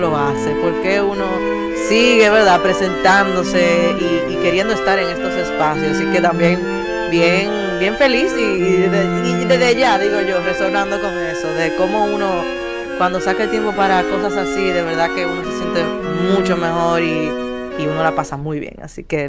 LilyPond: <<
  \new Staff \with { instrumentName = "violin" } { \time 4/4 \tempo 4 = 105 a'2 b'4 c''4 | d''4 e''4 d''4 c''8 d''8 | e''4 f''4 g''4 a''4~ | a''4 g''2 f''4~ |
f''4 g''2 gis''4~ | gis''2. fis''4~ | fis''4 f''4 fis''4 dis''4 | e''4 dis''2 cis''4 | }
  \new Staff \with { instrumentName = "clarinet" } { \time 4/4 e'2 b'4. a'8 | g'1 | c''2 ais'4 a'8 ais'8 | c''8 a'8 d''4 c''8 ais'8 a'4~ |
a'4 c''2.~ | c''4 cis''4. c''8 ais'4 | gis'2 fis'2~ | fis'1 | }
  \new Staff \with { instrumentName = "viola" } { \time 4/4 c'2 e'2 | d'4. c'4 b8 e'8 f'8 | g'4 c'8 d'8 e'4 f'4~ | f'2 e'4 f'4~ |
f'4 e'8 f'8 g'8 e'8 f'4~ | f'2. fis'8 f'8 | dis'4 cis'2 b4 | ais4 b2 cis'4 | }
  \new Staff \with { instrumentName = "cello" } { \time 4/4 a,4 a4 gis4 a4 | b4 c'4 g4 c4 | c'8 ais8 a4 g4 f8 g8 | a8 f8 ais4 c'4 f4~ |
f4 c'8 d'8 e'8 c'8 f'4 | dis'4 cis'8 c'8 ais8 cis'8 dis'8 cis'8 | c'4 cis'4 ais4 gis4 | fis4 b2 ais4 | }
>>